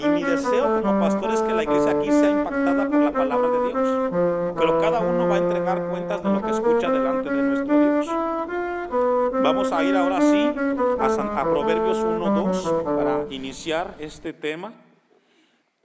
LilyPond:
\new Staff \with { instrumentName = "bassoon" } { \time 4/4 \tempo 4 = 145 d'8 cis'8 b8 a8 g4 a4 | d4 d'4 cis'4 d'8 c'8 | b4 c'4 f4 e4 | f2. g8 a8 |
ais8 c'4 cis'4 d'4 e'8~ | e'8 f'4 b4 c'4 cis'8~ | cis'8 d'4 cis'8 b8 a8 gis8 e8 | a4. g8 fis8 e8 d4 | }